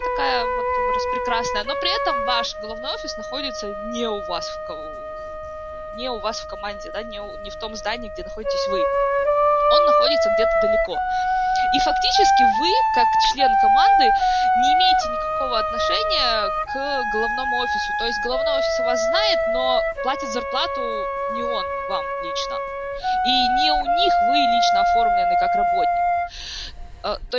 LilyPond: \new Staff \with { instrumentName = "flute" } { \time 4/4 \tempo 4 = 73 b'2 cis''4 dis''4~ | dis''1~ | dis''2~ dis''16 cis''4 d''8.~ | d''16 e''4 fis''4. g''8 a''8.~ |
a''16 g''4 fis''4 dis''4.~ dis''16~ | dis''16 gis''2 e''4.~ e''16~ | e''16 cis''2.~ cis''8. | fis''4 f''2. | }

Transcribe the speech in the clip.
такая вот распрекрасная, но при этом ваш головной офис находится не у вас в, не у вас в команде, да, не, у, не в том здании, где находитесь вы он находится где-то далеко. И фактически вы, как член команды, не имеете никакого отношения к головному офису. То есть головной офис вас знает, но платит зарплату не он вам лично. И не у них вы лично оформлены как работник. Э, то